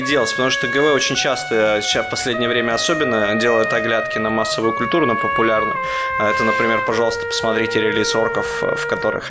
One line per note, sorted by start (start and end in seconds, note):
0.00 1.14 C#5
1.14 2.29 F#5
2.32 4.62 D#5
4.62 5.74 C#5
5.74 6.89 C5
6.90 9.21 A#4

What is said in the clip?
и делался, потому что ГВ очень часто, сейчас в последнее время особенно, делает оглядки на массовую культуру, на популярную. А это, например, пожалуйста, посмотрите релиз орков, в которых